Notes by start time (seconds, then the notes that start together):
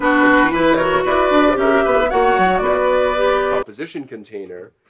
0.00 B3 D4 F#4 B4
0.52 E3 E4 B4
0.76 F#4 A#4 C#5
1.04 E4 B4 D5
1.30 D4
1.52 C#4 G4
1.58 A#4 E5
1.84 B3 B4
2.09 A#3 F#4 C#5 F#5
2.38 F#3
2.57 B3 B4 D5
3.16 G4